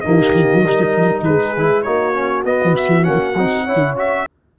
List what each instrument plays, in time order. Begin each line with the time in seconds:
0.00 tuba D#3, trombone A#3, horn G4, trumpet D#5
0.61 tuba G3, trombone D#4, horn A#4
1.23 tuba G#3, horn G#4, trumpet B4
1.58 trombone E4
1.82 tuba A#3, trombone D#4, horn F#4, trumpet C#5
2.13 trombone C#4
2.44 tuba B3, trombone B3, trumpet D#5
2.76 trumpet E5
3.02 tuba A#3, trombone C#4, trumpet F#5
3.37 tuba C4, trombone D#4
3.64 tuba C#4, trombone E4, horn C#5
3.96 trombone F#4, trumpet E5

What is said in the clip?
com os rigores da penitência, como se ainda fosse tempo,